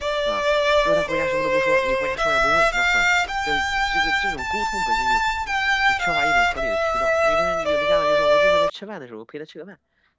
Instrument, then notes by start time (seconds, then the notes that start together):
violin
0.00 D5
1.08 C5
2.17 E5
2.72 F5
3.28 G5
4.37 A5
5.46 G5
5.99 F5
6.56 E5
7.65 D5